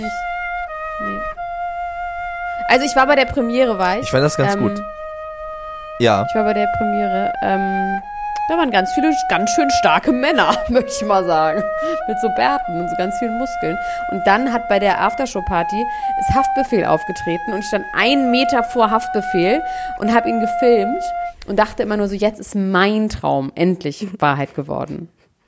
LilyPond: \new Staff \with { instrumentName = "flute" } { \time 4/4 \tempo 4 = 90 f''4 dis''4 f''2~ | f''4 dis''2.~ | dis''4 f''2 g''4 | gis''4 fis''4 f''4 dis''4 |
cis''4 dis''4 fis''4 f''4~ | f''2. gis''4 | g''4 gis''2 f''4 | fis''2 f''2 | }